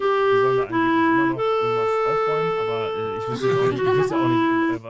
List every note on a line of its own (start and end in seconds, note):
0.00 0.67 G4
0.69 1.35 E4
1.35 3.39 A4
3.39 3.73 G4
3.75 4.09 F#4
4.09 4.77 E4